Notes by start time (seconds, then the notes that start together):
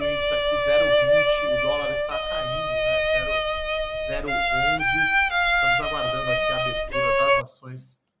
0.00 D5
2.10 D#5
4.27 F5
4.79 G5
5.30 F5
5.82 D#5
6.91 C#5